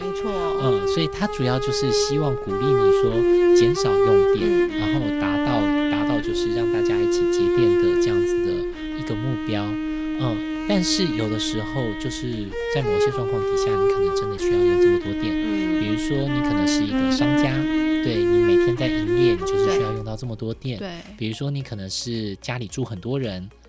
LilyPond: \new Staff \with { instrumentName = "viola" } { \time 4/4 \tempo 4 = 96 g'2 gis'2 | g'4 f'4 g'4 f'8 dis'8 | d'2 f'2~ | f'2 dis'2~ |
dis'1 | ais'8 gis'8 g'2 f'4 | dis'2 d'4 c'8 d'8 | dis'4 f'4 dis'8 f'8 g'4 | }